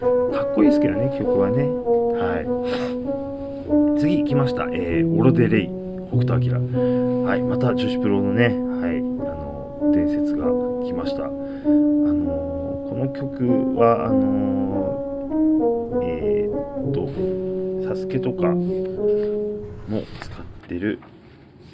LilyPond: \new Staff \with { instrumentName = "tuba" } { \time 4/4 \tempo 4 = 98 b8 cis'8 d'8 cis'8 b4 ais4 | b4 cis'4 d'4 b4 | e4 fis4 b,4 b4~ | b2. cis'4 |
d'4 b4 cis'4 d'4 | cis'2 c'8 ais8 c'4 | cis'4 dis'8 ais8 b8 gis8 cis'8 cis8 | fis2 f8 fis8 gis4 | }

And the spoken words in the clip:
かっこいいですけどね、曲はね。はい。次来ました。えー、オロデレイ、北斗晶。はい。また女子プロのね、はい。あの、伝説が来ました。あのー、この曲は、あのー、えー、っと、サスケとかも使ってる、